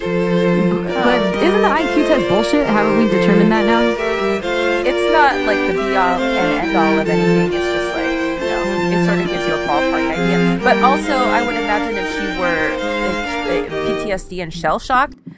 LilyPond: <<
  \new Staff \with { instrumentName = "violin" } { \time 4/4 \tempo 4 = 136 c''2 d''4 dis''4 | f''8 dis''8 d''4 c''2 | d''4 e''4 f''4 d''4 | g''4 e''4 f''4 g''4 |
a''4 g''2 a''4~ | a''4 g''2 f''4 | g''4 f''2 g''4~ | g''4 f''2 dis''4 | }
  \new Staff \with { instrumentName = "violin" } { \time 4/4 a'2 ais'2 | c''4. ais'4. a'4 | ais'2 c''4 ais'4 | g'2 c''4 ais'4 |
a'4 d''4 c''2~ | c''8 d''16 e''16 d''4 c''8 ais'8 gis'4 | ais'4 c''4 ais'2 | c''2 ais'8 gis'8 g'4 | }
  \new Staff \with { instrumentName = "viola" } { \time 4/4 f'2. g'4 | f'2 g'4 f'4~ | f'4 g'4 f'2 | d'4 c'4. d'8 e'4 |
f'2 e'4 f'4~ | f'2 e'4 c'4 | ais8 dis'4. d'4 dis'4~ | dis'2 d'4 ais4 | }
  \new Staff \with { instrumentName = "cello" } { \time 4/4 f2 ais8 a8 g4 | a4 ais4 dis4 f4 | ais4 a8 g8 a4 ais4 | b4 c'4 a4 g4 |
f4 ais2 a8 g8 | f4 ais4 c'4 f4 | g4 gis4 ais4 dis'8 d'8 | c'8 ais8 gis4 ais4 dis4 | }
>>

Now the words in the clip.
B- But isn't the IQ test bullshit? Haven't we determined that now? It's not like the be all and end all of anything. It's just like, you know, it sort of gives you a ballpark idea. But also, I would imagine if she were like uh, PTSD and shell shocked,